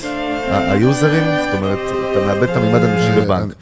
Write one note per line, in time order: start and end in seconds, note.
0.00 0.81 A3
0.00 0.42 D4
0.00 0.81 C5
0.00 0.80 F5
0.44 0.81 C4
0.80 1.64 B3
0.80 1.62 D4
0.80 1.62 D5
0.80 1.61 G5
1.62 2.44 C4
1.62 2.44 G4
1.62 3.24 C5
1.62 2.43 D#5
2.44 3.24 F3
2.44 3.24 G#4
2.44 3.24 F5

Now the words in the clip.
היוזרים? זאת אומרת, אתה מאבד את המימד האנושי אה, בבנק.